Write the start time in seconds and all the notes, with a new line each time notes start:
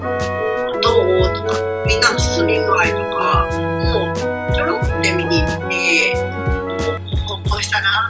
0.00 B3 F#4 B4 D#5
0.38 A3
0.55 B3
0.71 G#3 E4 E5
1.41 A3 C#5 F#5
2.09 B3 D#4 B4
2.46 A3
2.76 G#3 E4 G#5
3.17 F#3
3.50 E3
4.19 B3 D#4 F#5
4.88 E3 E4 G#5
5.25 D#4
5.59 F#3 C#4 F#5
5.95 B3
6.29 C#4 A#4
6.65 E5